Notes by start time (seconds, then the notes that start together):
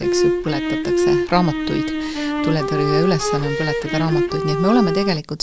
0.01 F4
0.46 D#4
0.84 F4
1.31 D#4
2.14 D4
2.58 G4
3.19 G#4
3.43 A#4
3.85 D#4
4.09 F4
4.28 G4